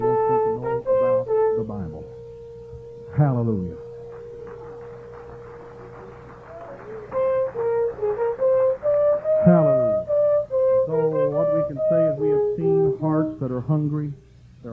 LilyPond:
\new Staff \with { instrumentName = "horn" } { \time 4/4 \tempo 4 = 143 a'4. ais'8 c''4 a'4 | ais'1~ | ais'1~ | ais'1~ |
ais'4 c''4 ais'4 gis'8 ais'8 | c''4 d''4 dis''2 | d''4 c''4 ais'8 c''8 d''4 | dis''4 gis'4 g'4 dis'4 | }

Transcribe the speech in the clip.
wants them to know about the Bible. Hallelujah. Hallelujah. So what we can say is we have seen hearts that are hungry. There